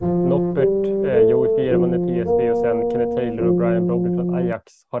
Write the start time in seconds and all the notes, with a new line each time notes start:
0.01 F3
0.57 G3
1.12 A3
1.70 F3
2.24 A#3
3.40 F3